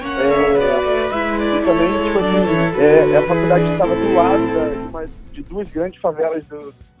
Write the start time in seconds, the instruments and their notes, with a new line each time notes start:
0.00 cello A#3, viola C#4, violin C#5 F#5
0.30 violin E5
0.54 cello B3, viola F#4, violin B4 D5
0.83 cello A3
1.10 cello G#3, viola E4, violin E5
1.39 violin D5
1.64 cello A3, violin A4 C#5
1.92 cello G#3
2.17 cello F#3, viola D4, violin D5
2.44 cello E3, viola E4, violin C#5
2.73 cello D3, viola F#4, violin B4
3.27 cello E3, viola E4, violin G#4
3.53 viola D4
3.81 cello A2, viola C4, violin E4 A4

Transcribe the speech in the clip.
É, e também, tipo assim, é, é a faculdade estava do lado da, de, uma, de duas grandes favelas do,